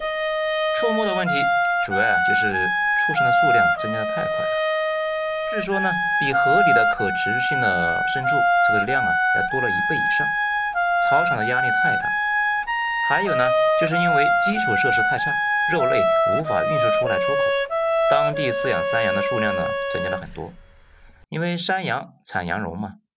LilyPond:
\new Staff \with { instrumentName = "clarinet" } { \time 4/4 \tempo 4 = 95 dis''2 f''4 fis''4 | gis''4 f''4 dis''2~ | dis''4 gis''4 f''4 fis''4~ | fis''4 f''4 fis''4 gis''4~ |
gis''4 f''4 fis''4 gis''4 | ais''4 dis''4 f''4 fis''4 | gis''4 e''4 dis''4 cis''4 | e''4 cis''2. | }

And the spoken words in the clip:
触摸的问题。主要啊，就是畜生的数量增加的太快了。据说呢，比合理的可持续性的牲畜这个量啊，要多了一倍以上。草场的压力太大。还有呢，就是因为基础设施太差，肉类无法运输出来出口。当地饲养山羊的数量呢，增加了很多。因为山羊产羊绒嘛，